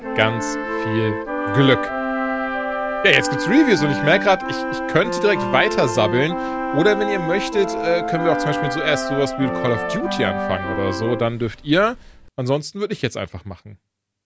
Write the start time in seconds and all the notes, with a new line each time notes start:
0.00 A3 C4 A4 C5
0.33 D4
0.64 E4
1.25 B3 D4 G4 D5
1.86 C4 E5
2.53 D5
3.11 B3 D4 G5
3.76 G3 B4
4.37 C4 E4 C5
5.01 F3 F4 A5
5.33 G3
5.62 A3
5.93 F3
6.26 C4 E4 G5
7.50 A3 F5
8.11 B3 D4 G4
8.75 C4 E5
9.38 F3 A4 D5
9.72 B3
9.86 A3
9.96 G3 B3
10.04 G4
10.60 C3 E4 C5